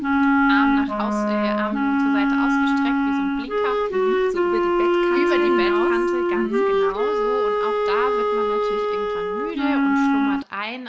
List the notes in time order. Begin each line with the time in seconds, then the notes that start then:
0.00 C#4
0.87 G#3
1.72 C#4
3.47 G#4
3.89 F#4
4.33 F4
6.49 G4
6.94 G#4
9.55 C#4